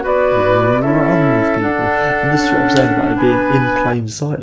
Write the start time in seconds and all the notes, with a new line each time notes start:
0.00 B3 F#4 B4 D5
0.81 C#4 E4 A4 E5
1.58 D4 F#5
2.37 C#4
3.16 B3 B4 G#5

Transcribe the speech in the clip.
wrong with people? And this is what I'm saying about it being in plain sight.